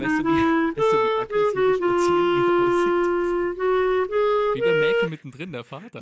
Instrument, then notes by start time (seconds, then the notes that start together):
clarinet
0.00 D#4
0.21 E4
0.76 A4
1.29 G#4
1.53 F#4
1.78 F4
3.55 F#4
4.08 G#4
4.57 A#4